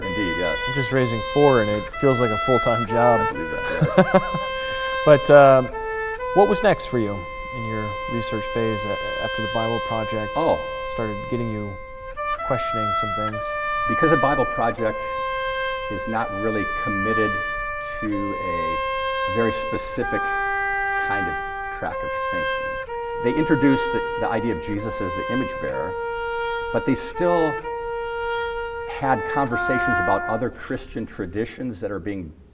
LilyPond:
\new Staff \with { instrumentName = "oboe" } { \time 4/4 \tempo 4 = 63 b'4 c''4 e''4 a'8 b'8 | c''2 a'8 b'8 c''4~ | c''1~ | c''8. d''16 e''4 d''4. c''8~ |
c''4 d''2 c''4~ | c''4 g'2 c''4 | ais'2 c''4 ais'4~ | ais'8 a'8 ais'4. a'8 f'4 | }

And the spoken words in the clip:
Indeed, yes. I'm just raising four, and it feels like a full time job. I believe that, yes. But um, what was next for you in your research phase uh, after the Bible Project Oh. started getting you questioning some things? because a Bible Project is not really committed to a, a very specific kind of track of thinking. They introduced the, the idea of Jesus as the image bearer, but they still had conversations about other Christian traditions that are being